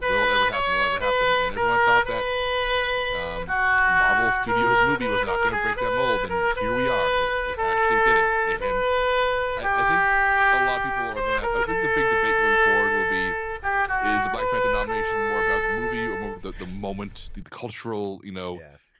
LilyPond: \new Staff \with { instrumentName = "oboe" } { \time 4/4 \tempo 4 = 117 b'4 cis''4 b'4 ais'4 | b'2~ b'8. fis'4~ fis'16~ | fis'8. ais'4 b'8 ais'8 gis'8 b'8.~ | b'16 ais'8 b'2 a'4~ a'16~ |
a'8. b'2 g'4~ g'16~ | g'4.~ g'16 c''8 ais'8 a'4~ a'16~ | a'2~ a'8 g'8 fis'4 | b'4 a'2. | }